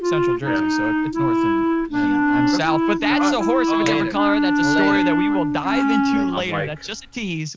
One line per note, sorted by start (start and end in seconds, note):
0.00 0.38 F4
0.42 1.11 D#4
1.11 1.86 E4
1.89 2.62 D4
2.62 2.98 E4
2.98 3.36 D4
3.36 4.11 E4
4.12 5.61 D4
5.61 6.36 C#4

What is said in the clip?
central Jersey, Yeah. so it's north and and, Yeah. and south. But that's a horse of a different later. color. That's a story Later. that we will dive into Later. later. I'm like- that's just a tease.